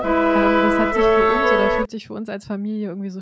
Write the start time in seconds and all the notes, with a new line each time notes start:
0.00 G#3 E4 B4 E5
0.91 A3 A4 C#5
1.41 B3